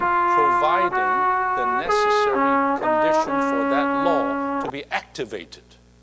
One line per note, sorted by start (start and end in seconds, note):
0.00 0.91 F4
0.91 1.85 F#4
1.88 2.34 G#4
2.34 2.80 C#4
2.81 3.26 D#4
3.26 4.67 C#4